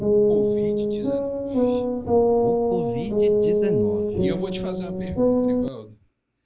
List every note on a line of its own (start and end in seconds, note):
0.00 1.03 G#3
1.03 1.54 C#4
1.54 2.06 B3
2.06 3.10 A#3
3.10 4.13 G#3
4.16 5.16 F#3
5.16 5.68 B3